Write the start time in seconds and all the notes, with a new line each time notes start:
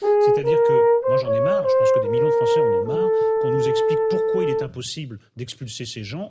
0.02 G#4
0.43 A#4
1.02 C5
1.24 C#5
1.63 C5
2.04 A#4
2.85 A4